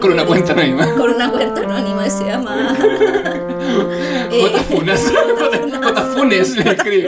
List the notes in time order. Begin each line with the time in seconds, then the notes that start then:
0.00 F3
0.81 A#3
1.22 A3
1.62 G3
2.44 C3
3.22 F3
4.89 A#3
5.69 C4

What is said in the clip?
con una cuenta anónima. Con una cuenta anónima se llama. eh, J Funas. J Funes me escribe.